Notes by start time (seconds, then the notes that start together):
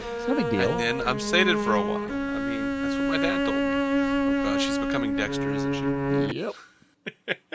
0.00 A#3
1.05 G#3
2.08 C#4
5.24 C#3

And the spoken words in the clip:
It's no big deal. and then I'm sated for a while. I mean, that's what my dad told me. Oh God, she's becoming Dexter, isn't she? Yep.